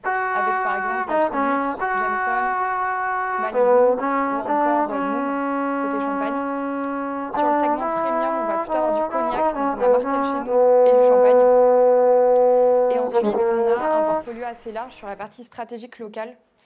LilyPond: \new Staff \with { instrumentName = "trombone" } { \time 4/4 \tempo 4 = 135 fis'2~ fis'8 dis'8 cis'4 | fis'1 | b4 cis'4 d'4 cis'4~ | cis'1~ |
cis'8 d'4 e'2 dis'8~ | dis'8 e'8 dis'8 cis'8 b8 cis'4 b8~ | b1~ | b4. ais16 gis16 ais4 dis'4 | }